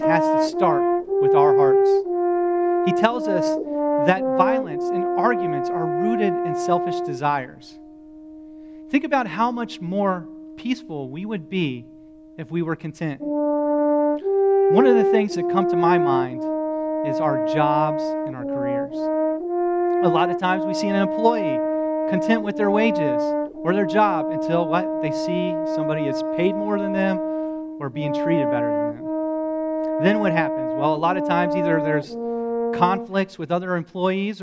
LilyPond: \new Staff \with { instrumentName = "horn" } { \time 4/4 \tempo 4 = 58 dis'8 f'8 g'4 f'4 dis'8 d'8 | c'8 f'2~ f'8 dis'4~ | dis'1~ | dis'8. d'4 g'4 f'4 dis'16~ |
dis'4.~ dis'16 cis'8 dis'8 f'4 dis'16~ | dis'4.~ dis'16 d'4 dis'4~ dis'16~ | dis'2. d'4 | dis'2 d'4 ais4 | }